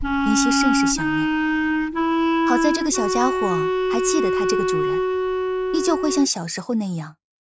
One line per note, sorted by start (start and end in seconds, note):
0.02 0.95 C#4
0.95 1.92 D#4
1.92 2.89 E4
2.91 6.27 F#4